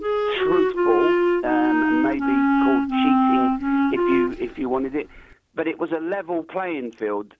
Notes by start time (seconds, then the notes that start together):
0.00 G#4
0.35 F#4
0.73 F4
1.43 D#4
2.16 C#4
2.87 C4
3.58 C#4
3.93 F4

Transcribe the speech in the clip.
truthful um, maybe called cheating if you if you wanted it. But it was a level playing field.